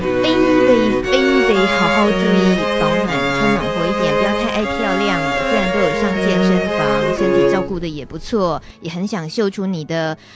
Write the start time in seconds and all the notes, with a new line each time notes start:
0.00 B2 D#4 F#4 B4
1.03 A#3 F#4 C#5 F#5
1.54 G#3 G#4 F5
2.02 A#4 D#5
2.09 F#3
2.56 G#3 G#4 C5
3.07 C#3 C#5 F5
3.60 G#3 C5 D#5
4.62 C#4 C#5 F5
5.36 C4
5.64 A#3 A#4
5.91 G#3
6.14 F#3 D#5
6.65 G#3 G#4 C5
7.03 F#4
7.16 C#3 F4 G#4 C#5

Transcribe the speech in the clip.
非得非得好好注意保暖，穿暖和一点，不要太爱漂亮了。虽然都有上健身房，身体照顾得也不错，也很想秀出你的